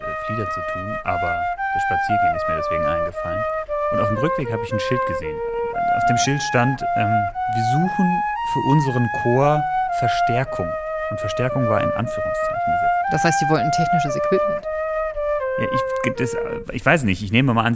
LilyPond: \new Staff \with { instrumentName = "flute" } { \time 4/4 \tempo 4 = 115 dis''2 f''4 g''4 | f''8 dis''8 d''4 dis''4 d''4 | c''8 ais'8 c''4 ais'4 f''4 | gis''4 f''4 fis''4 gis''4 |
ais''4 gis''4 fis''4 f''4 | dis''2 d''4 dis''4 | f''4 g''4 f''4 d''4 | dis''4 d''8 c''4. ais'4 | }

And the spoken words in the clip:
äh, Flieder zu tun, aber das Spaziergehen ist mir deswegen eingefallen. Und auf dem Rückweg habe ich ein Schild gesehen. Äh, Auf dem Schild stand, ähm, wir suchen für unseren Chor Verstärkung. Und Verstärkung war in Anführungszeichen gesetzt. Das heißt, die wollten technisches Equipment. Ja, ich, das, ich weiß nicht, ich nehme mal an,